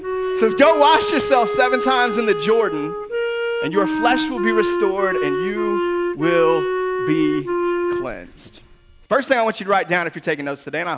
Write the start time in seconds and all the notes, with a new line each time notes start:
0.00 F#4
0.61 G#4
3.09 A#4
3.70 D#4
4.33 F4
4.94 F#4
5.53 F4
6.18 F#4
7.43 F4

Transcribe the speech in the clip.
says, go wash yourself seven times in the Jordan, and your flesh will be restored, and you will be cleansed. First thing I want you to write down if you're taking notes today, and I